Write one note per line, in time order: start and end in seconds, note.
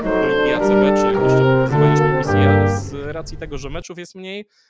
0.00 0.58 F#3
0.00 0.28 D#4
0.00 0.57 A4
0.00 0.59 C5
0.30 1.14 D4
0.57 1.16 G3
0.57 1.69 G4
0.57 0.85 A#4
0.85 1.13 A4
1.13 1.69 C3
1.13 1.42 D#4
1.13 1.69 A#4
1.42 1.70 C4
1.69 2.25 D3
1.69 1.96 A3
1.69 2.23 F#4
1.69 2.26 A4
1.96 2.10 A#3
2.10 2.24 C4
2.23 2.82 G2
2.23 2.81 A#3
2.23 2.79 D4
2.23 2.82 G4